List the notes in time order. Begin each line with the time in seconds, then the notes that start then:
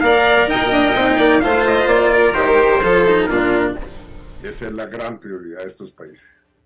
0.00 A#3 A#4 D5 F5
0.47 D#4 D#5 G5
0.71 D4
0.95 C4 D#4
1.17 A#3 D5
1.39 A3 F4 C5 F5
1.66 D#5
1.86 A#3 D5
2.13 A#4
2.33 D#3 G4 C5
2.82 F3 F4 A4
3.06 D#4
3.25 A#2 D4 F4 A#4